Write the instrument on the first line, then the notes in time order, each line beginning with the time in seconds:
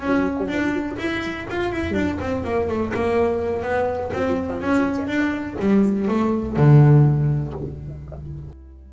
double bass
0.00 C#4
0.47 D4
0.98 E4
1.49 F4
1.72 E4
1.94 D4
2.20 C4
2.44 A#3
2.68 A3
2.94 A#3
3.62 B3
4.13 C4
4.61 C#4
5.07 D4
5.59 G3
6.08 A3
6.56 D3